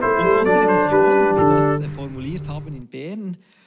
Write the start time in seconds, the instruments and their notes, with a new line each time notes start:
0.00 tuba A3, trombone E4, horn A4, trumpet C5
0.23 tuba G3
0.44 tuba F#3, trombone D4, trumpet D5
0.67 trumpet C5
0.90 tuba G3, horn G4, trumpet B4
1.37 tuba D3, trumpet A4